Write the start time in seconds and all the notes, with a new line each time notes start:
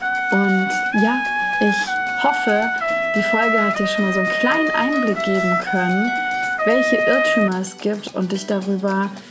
0.00 F#5
0.92 G#5
1.86 F#5
2.80 E5
3.74 D#5
5.15 E5
5.65 F#5
6.58 D#5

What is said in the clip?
Und ja, ich hoffe, die Folge hat dir schon mal so einen kleinen Einblick geben können, welche Irrtümer es gibt und dich darüber